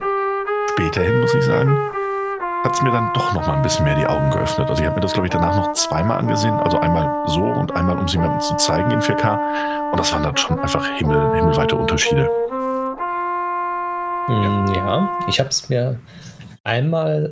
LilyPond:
\new Staff \with { instrumentName = "trombone" } { \time 4/4 \tempo 4 = 125 g'4 gis'4 ais'4. gis'8 | g'4 f'2 dis'4~ | dis'2. d'4 | e'4 d'2. |
cis'4 d'2.~ | d'4. cis'16 b16 cis'4 a4~ | a4 ais4 c'4 f'4~ | f'1 | }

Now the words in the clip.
Späterhin, muss ich sagen, hat es mir dann doch noch mal ein bisschen mehr die Augen geöffnet. Also ich habe mir das, glaube ich, danach noch zweimal angesehen. Also einmal so und einmal, um sie mir zu zeigen in 4K. Und das waren dann schon einfach Himmel, himmelweite Unterschiede. Ja, mm, ja ich habe es mir einmal